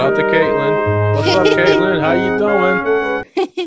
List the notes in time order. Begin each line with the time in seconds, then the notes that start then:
0.00 G3 D#4 A#4
0.40 G#3 C5
0.62 G#4
0.74 G4
0.82 G#2 G#4
1.22 D#3 G4 A#4
1.63 D#4
2.02 C4 G#4 F#5
2.44 C#4 F5
2.84 A3 A4 F#5
3.01 G#3 B4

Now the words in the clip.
Um, out to Caitlin. What's up, Caitlin? How you doing?